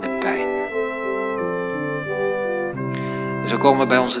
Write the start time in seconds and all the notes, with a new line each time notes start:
0.00 C4 E4 G4 E5
0.36 B3 D4
0.69 A3 C4 A4
1.03 G3
1.36 F3 D5
1.71 D3
2.05 G3 B3 G4
2.43 F4
2.72 C3 G3 E4 C5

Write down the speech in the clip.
de pijn. En zo komen we bij onze